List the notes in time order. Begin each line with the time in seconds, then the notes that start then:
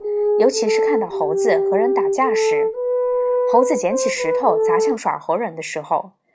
0.00 G#4
0.51 A4
1.09 G4
2.20 A4
2.73 B4
3.88 C5
4.16 B4
4.43 A4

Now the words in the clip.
尤其是看到猴子和人打架时，猴子捡起石头砸向耍猴人的时候，